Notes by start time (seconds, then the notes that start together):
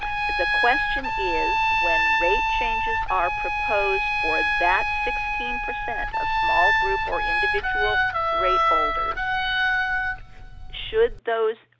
0.00 G#5
1.03 A5
3.07 G#5
6.12 A5
7.11 G#5
7.63 F#5
8.13 E5
9.16 F#5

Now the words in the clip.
The question is when rate changes are proposed for that 16% of small group or individual rate holders should those